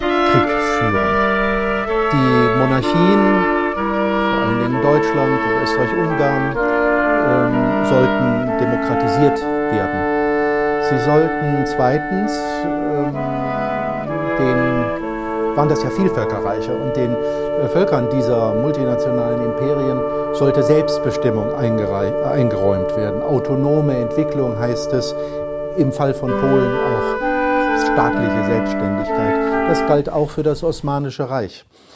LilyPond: <<
  \new Staff \with { instrumentName = "flute" } { \time 4/4 \tempo 4 = 64 f''4 e''2 d''4~ | d''4 cis''2 d''4 | e''4. f''8 fis''2~ | fis''2 e''4 d''4 |
cis''4. d''2~ d''8~ | d''1~ | d''1~ | d''4 g''4 e''2 | }
  \new Staff \with { instrumentName = "oboe" } { \time 4/4 e''8 d''4. cis''4 a'4 | ais'4 a'4. g'8 f'4 | ais'4 a'2.~ | a'2 b'4 gis'4 |
a'1~ | a'1~ | a'1 | b'2. a'8 g'8 | }
  \new Staff \with { instrumentName = "clarinet" } { \time 4/4 f'8 a'8 ais'4 a'4 f'4 | e'2. d'4~ | d'4 cis'4 d'2~ | d'2 b4 e'4~ |
e'2 fis'2~ | fis'1~ | fis'1 | g'4 d'2 cis'4 | }
  \new Staff \with { instrumentName = "bassoon" } { \time 4/4 d'4 g4 a4 d'4 | g4 a2 ais8 a8 | g4 a4 d2~ | d4 d'4 gis4 e4 |
a4 a,4 d2~ | d1~ | d1 | g8 a8 b8 a8 g4 a4 | }
>>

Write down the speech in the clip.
Krieg führen. Die Monarchien, vor allen Dingen Deutschland und Österreich-Ungarn, ähm, sollten demokratisiert werden. Sie sollten zweitens ähm, den waren das ja Vielvölkerreiche und den äh, Völkern dieser multinationalen Imperien sollte Selbstbestimmung eingeräumt werden. Autonome Entwicklung heißt es, im Fall von Polen auch staatliche Selbstständigkeit. Das galt auch für das Osmanische Reich.